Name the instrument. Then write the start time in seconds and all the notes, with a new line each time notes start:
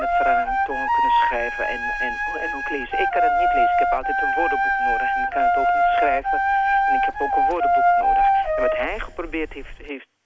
flute
0.00 F5
0.45 G5
0.68 G#5
0.87 A#5
1.32 G#5
2.91 G5
3.10 F5
4.02 G5
5.31 F5
6.23 G5
7.14 G#5
7.30 G5
7.58 F5
8.01 G5
8.44 D#5